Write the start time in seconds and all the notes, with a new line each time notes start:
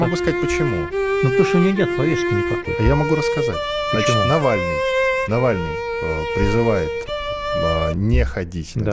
0.03 F4
0.91 G4
1.75 F4
2.64 A#4
3.52 D5
4.40 C5
5.29 A#4
7.07 D5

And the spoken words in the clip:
могу сказать, почему. Ну, потому что у нее нет повестки никакой. А я могу рассказать. Почему? Значит, Навальный, Навальный э, призывает не ходить на да.